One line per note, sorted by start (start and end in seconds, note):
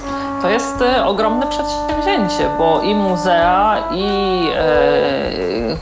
0.00 1.13 C#4
1.16 3.70 D4
3.70 3.98 E4
3.98 4.55 F#4
4.56 5.12 B3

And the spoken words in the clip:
To jest e, ogromne przedsięwzięcie, bo i muzea, i e,